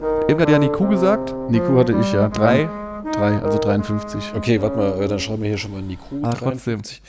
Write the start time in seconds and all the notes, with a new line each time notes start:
0.00 D#3
0.41 D3
0.78 C3
1.52 F3
1.91 G3
2.30 G#3
3.03 D#4
3.40 D#3
3.77 G#3
4.55 C#3